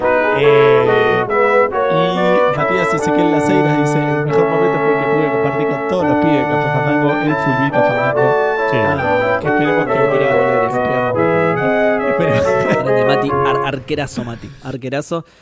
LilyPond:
<<
  \new Staff \with { instrumentName = "trumpet" } { \time 4/4 \tempo 4 = 140 b'4 cis''4 dis''4 e''4 | cis''4 d''4 e''4 fis''4~ | fis''2 e''2~ | e''2 fis''2~ |
fis''8 g''8 a''4 g''4 a''4~ | a''4 g''4 fis''4 e''4~ | e''4 dis''4 e''4 fis''4 | e''8 dis''8 e''4 dis''4 cis''4 | }
  \new Staff \with { instrumentName = "horn" } { \time 4/4 fis'8 gis'8 a'2 b'4 | cis''4 b'4 a'2~ | a'1~ | a'1~ |
a'2 d''2 | cis''4 b'4 a'8 b'8 cis''4~ | cis''4 b'2 dis''4 | cis''4. c''16 ais'16 c''4 gis'4 | }
  \new Staff \with { instrumentName = "trombone" } { \time 4/4 dis'4 e'4 fis'4 b4 | fis'2 e'4 d'4~ | d'2 cis'2~ | cis'2 d'2~ |
d'4 e'4 d'8 e'8 fis'4 | e'4 d'8 e'8 fis'8 gis'8 a'8 g'8 | fis'2 gis'2~ | gis'4 a'8 dis'8 gis'8 fis'8 f'4 | }
  \new Staff \with { instrumentName = "tuba" } { \time 4/4 b4 a4 gis8 fis8 gis4 | ais4 b4 cis'4 d'4 | d2 a2~ | a2 d'4 d4 |
d'4 cis'4 b4 a4~ | a4 b8 cis'8 d'4 a4 | ais4 b4 e4 c'4 | cis'4 fis4 gis4 cis4 | }
>>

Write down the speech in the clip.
Eh, y Matías Ezequiel Laceiras dice: El mejor momento fue el que pude compartir con todos los pibes de Café Fandango, el fulbito Fandango. Qué Ah, que esperemos oh, que vuelva volver el peor momento para mí. Esperemos. Grande Mati, ar- arquerazo Mati, arquerazo.